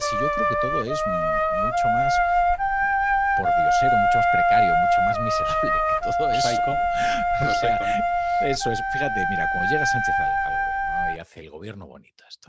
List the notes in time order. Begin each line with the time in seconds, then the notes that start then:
0.00 D5
0.86 D#5
1.71 F5
2.57 G5
3.43 F5
5.14 D#5
6.00 F5
8.59 G5